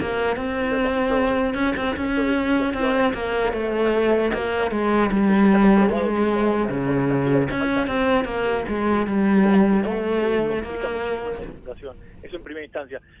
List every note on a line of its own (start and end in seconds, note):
0.00 0.36 A#3
0.36 1.54 C4
1.54 1.74 C#4
1.76 1.96 C4
1.96 2.73 C#4
2.73 3.13 C4
3.13 3.52 A#3
3.52 4.31 A3
4.33 4.70 A#3
4.70 5.10 G#3
5.11 5.89 G3
5.89 6.68 G#3
6.69 7.47 C#3
7.50 7.87 C#4
7.87 8.24 C4
8.24 8.64 A#3
8.68 9.06 G#3
9.06 9.84 G3
9.84 10.63 A3
10.63 11.42 A#3